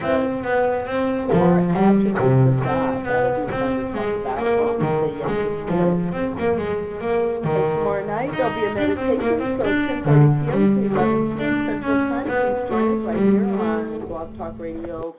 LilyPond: \new Staff \with { instrumentName = "double bass" } { \time 4/4 \tempo 4 = 137 c'4 b4 c'4 f4 | g4 c4 c'4 b4 | c'4 gis4 ais4 dis4 | gis4 f4 c'8 ais8 gis4 |
ais4 dis2 dis'4 | d'8 c'8 ais8 c'8 d'4 d4 | g4 a4 d'4 cis'4 | b4 a4 g4 a4 | }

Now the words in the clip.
the core attributes of God. That'll be fun to talk about as we say yes to spirit. And tomorrow night there'll be a meditation, so 10:30 p.m. to 11 p.m. Central Time. Please join us right here on Blog Talk Radio